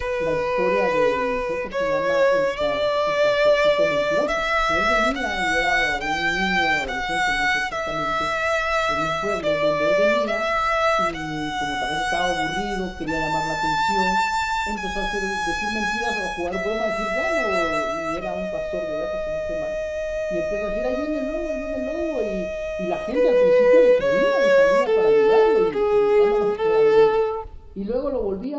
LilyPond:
\new Staff \with { instrumentName = "violin" } { \time 4/4 \tempo 4 = 70 b'2 cis''4 d''4~ | d''4 e''4 fis''4 g''4 | fis''4 e''2 d''4 | e''4 fis''2~ fis''16 a''8.~ |
a''4~ a''16 gis''2 e''8.~ | e''4~ e''16 dis''2~ dis''8.~ | dis''2. b'4 | cis''4 a'4 gis'4 a'4 | }